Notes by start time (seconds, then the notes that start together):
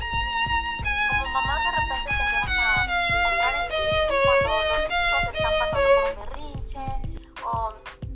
0.00 A#5
0.84 G#5
1.24 A#5
2.07 G#5
2.47 F#5
2.87 F5
3.70 D#5
4.09 C#5
4.47 D#5
4.89 F5
5.34 D#5
5.74 C#5